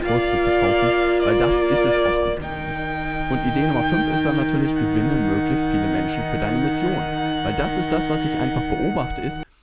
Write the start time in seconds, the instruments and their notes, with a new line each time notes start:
0.00 cello A#3, viola F4, violin D5 F5
1.19 violin A#4 D5
2.37 cello D#3, viola D#4, violin G5
4.74 violin F#5